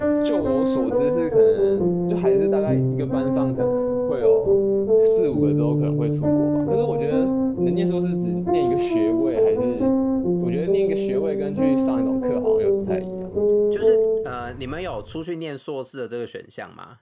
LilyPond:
\new Staff \with { instrumentName = "tuba" } { \time 4/4 \tempo 4 = 135 d'4 c'4 b4 a8 g8 | f4 g4 c4 c'4 | b4. a8 g4 a4 | d2 d'4 ais4 |
c'4 f2 f'4 | e'4 a8 b8 c'4 f4 | g2 c'4. b8 | a8 g8 fis4 gis4 a4 | }